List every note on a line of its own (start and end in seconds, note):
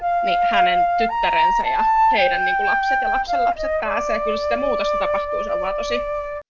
0.00 1.09 F5
1.09 1.63 A#5
1.64 2.16 A5
2.16 3.26 G5
3.27 3.54 F5
3.55 3.82 D#5
3.84 6.42 D5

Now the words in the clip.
niin hänen tyttärensä ja heidän niin kuin lapset ja lapsenlapset pääsee. Kyllä sitä muutosta tapahtuu, se on vaan tosi,